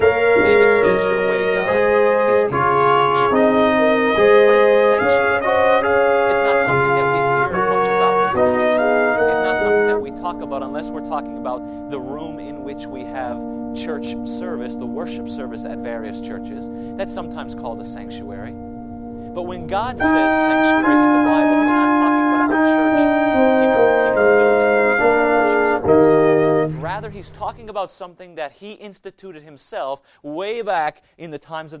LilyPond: <<
  \new Staff \with { instrumentName = "trumpet" } { \time 4/4 \tempo 4 = 72 f''4 dis''2 cis''4 | dis''2 f''8 dis''8 f''4~ | f''4 cis''4 dis''8 f''8 fis''4 | f''1~ |
f''1~ | f''1 | g''4 gis''2 g''4~ | g''4 f''2 dis''4 | }
  \new Staff \with { instrumentName = "horn" } { \time 4/4 cis''2 c''4 gis'4~ | gis'8 ais'8 c''4 cis''8 c''8 cis''4 | gis'4 ais'4 fis'8 gis'8 ais'4~ | ais'1~ |
ais'1~ | ais'1~ | ais'1 | c''2 ais'8 gis'8 g'4 | }
  \new Staff \with { instrumentName = "trombone" } { \time 4/4 ais'2 gis'4 f'4 | dis'4 gis'4. fis'8 gis'4 | f'4 fis'4 dis'2 | d'1~ |
d'1~ | d'1 | dis'4 f'8 dis'8 f'4 dis'4~ | dis'2 d'4 ais4 | }
  \new Staff \with { instrumentName = "tuba" } { \time 4/4 ais8 gis8 fis4 gis4 cis4 | c'4 gis4 cis'2 | cis4 fis4 b4 ais8 gis8 | ais1~ |
ais1~ | ais1 | dis'4 d'2 dis'8 d'8 | c'8 ais8 gis4 ais4 dis4 | }
>>